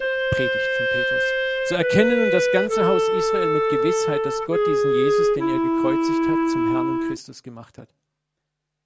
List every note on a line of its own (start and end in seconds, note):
0.00 1.79 C5
1.79 2.68 B4
2.68 4.47 A4
4.49 5.37 G#4
5.37 7.16 E4